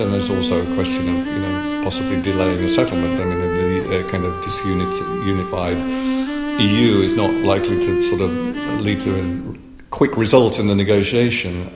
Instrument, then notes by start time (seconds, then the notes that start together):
viola
0.00 B3
0.63 C4
1.24 D4
1.91 C4
2.24 D4
2.58 E4
2.89 C4
3.19 A4
3.85 G4
5.63 C4
6.26 D4
6.91 E4
7.57 F4
8.21 B3
8.54 D4
8.82 C4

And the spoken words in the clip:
And there's also a question of, you know, possibly delaying a settlement. I mean, in the uh, kind of disunified EU is not likely to sort of lead to a quick result in the negotiation.